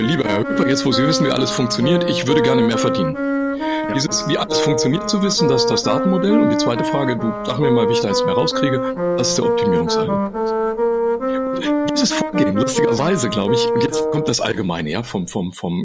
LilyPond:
\new Staff \with { instrumentName = "bassoon" } { \time 4/4 \tempo 4 = 134 f'8 dis'8 cis'4 c'4 gis4 | f4 ais4 c'4 cis'4 | dis'4 gis4 dis4 gis4 | ais4 c'4 d'4 dis'4 |
gis4 ais4 b4 c'4 | f4 ais4 a8 g8 a4 | ais4 c'4 d'4 dis'8 d'8 | c'8 ais8 gis4 ais4 dis4 | }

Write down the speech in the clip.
äh, lieber Herr Höper, jetzt wo Sie wissen, wie alles funktioniert, ich würde gerne mehr verdienen. Ja. Dieses, wie alles funktioniert zu wissen, das ist das Datenmodell. Und die zweite Frage, du sag mir mal, wie ich da jetzt mehr rauskriege, das ist der Optimierungsalgorithmus. Und dieses Vorgehen, lustigerweise, glaube ich, und jetzt kommt das Allgemeine, ja, vom, vom, vom,